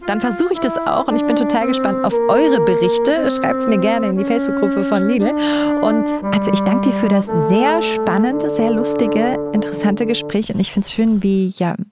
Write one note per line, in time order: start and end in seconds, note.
0.00 0.52 F4
0.53 1.05 E4
1.08 1.59 D4
1.59 2.09 C4
2.09 3.13 A#3
3.14 4.14 C4
4.14 5.17 C#4
5.18 6.21 D4
6.21 7.25 G3
7.26 8.28 A3
8.28 10.34 D3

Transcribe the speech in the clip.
Dann versuche ich das auch und ich bin total gespannt auf eure Berichte. Schreibt es mir gerne in die Facebook-Gruppe von Lidl. Und also ich danke dir für das sehr spannende, sehr lustige, interessante Gespräch und ich finde es schön, wie, ja,